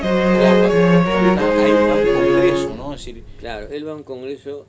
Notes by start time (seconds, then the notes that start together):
0.00 F#3 F#4 C5 D#5
0.33 G#4
0.67 F3 C#5
1.05 F#3 F#4 A#4
1.20 F4
1.35 G#3 D#4 G#4 C5
2.03 C#3 F4 C#5